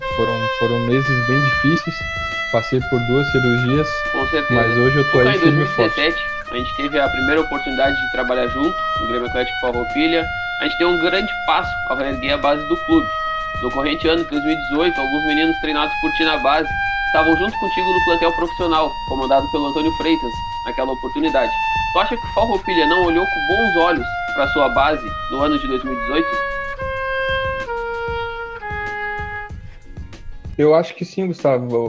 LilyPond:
\new Staff \with { instrumentName = "oboe" } { \time 4/4 \tempo 4 = 65 c''4 d''4 e''4 f''4 | d''2. dis''8 f''8 | fis''4 dis''4 fis''8 f''4.~ | f''4 dis''2~ dis''8 f''8 |
g''4 gis''4 g''4 a''4 | ais''2. a''4 | ais''8 a''8 g''4 f''4 dis''4 | cis''4 c''4 ais'4 gis'4 | }